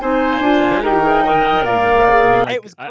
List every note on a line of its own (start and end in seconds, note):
0.00 0.39 C4
0.00 0.42 D#4
0.00 0.82 C5
0.00 0.82 G#5
0.39 0.80 D4
0.39 0.83 F4
0.82 1.65 D#4
0.82 1.02 G4
0.82 1.23 A#4
0.82 1.65 G5
1.02 1.22 G#4
1.24 2.07 A#4
1.24 1.65 D#5
1.65 2.44 A#3
1.65 2.44 D5
1.65 2.44 F5
2.08 2.44 G#4